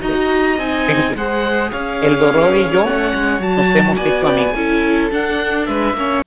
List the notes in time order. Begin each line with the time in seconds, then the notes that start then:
0.00 D#4 F#4 D#5 A#5
0.57 C4 D#4 G#5
1.15 G#3 G#4 C5 F#5
1.70 C#4 C#5 F5
2.84 A3 C#4 F#5
3.14 G#3
3.39 F#3 F#4 A5
3.96 B3 D5 G#5
4.26 G5
4.37 G#5
4.54 C#4 E4 A4
5.10 D4 F#5
5.66 G#3 B4 E5
5.93 A#3 C#4 C#5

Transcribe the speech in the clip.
Fíjese esto. El dolor y yo nos hemos hecho amigos.